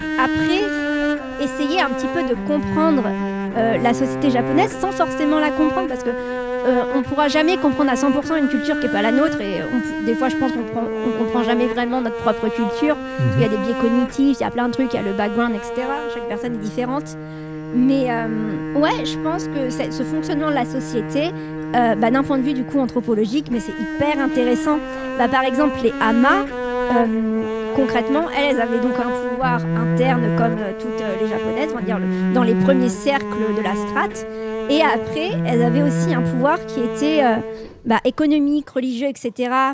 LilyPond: \new Staff \with { instrumentName = "cello" } { \time 4/4 \tempo 4 = 51 dis'8 d'8 c'4 g4 c4 | c'4 b4 c'4 d'4 | dis'4 a4 ais4 c'4 | ais2 dis2~ |
dis1 | dis'4 c'4 cis'8 b8 a4 | b4 e4 a4 fis4 | gis4 a4 e4 a4 | }